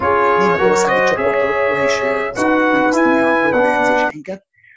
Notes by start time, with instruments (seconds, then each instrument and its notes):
0.00 tuba C#4, trombone F4, horn G#4, trumpet C#5
0.57 tuba F#3, trombone F#4, horn A#4
0.87 horn C5, trumpet D#5
1.15 tuba C#4, trombone G#4, horn C#5, trumpet E5
2.35 tuba D#4, trombone F#4, horn B4, trumpet F#5
2.92 trombone E4, tuba E4, trumpet G#5
3.52 tuba B3, trombone D4, trumpet F#5